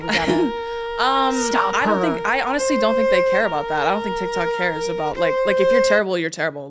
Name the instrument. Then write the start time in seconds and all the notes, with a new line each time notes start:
violin
0.00 A#4
2.57 C5
3.42 A#4
5.15 C5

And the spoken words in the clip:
We gotta Um, stop I don't her. think I honestly don't think they care about that. I don't think TikTok cares about like like if you're terrible, you're terrible.